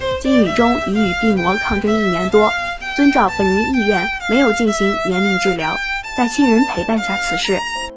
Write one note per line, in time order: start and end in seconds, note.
0.00 0.22 C5
0.24 0.45 D5
0.45 0.92 E5
0.94 1.36 F5
1.36 1.83 G5
1.86 2.31 E5
2.31 2.77 F5
2.80 3.27 G5
3.27 3.73 A5
3.73 4.19 G5
4.20 4.66 F5
4.66 5.11 E5
5.11 5.57 F5
5.59 6.03 G5
6.03 6.96 A5
6.96 7.43 F5
7.43 7.89 A#5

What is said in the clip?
金宇中已与病魔抗争一年多，遵照本人意愿，没有进行延命治疗，在亲人陪伴下辞世。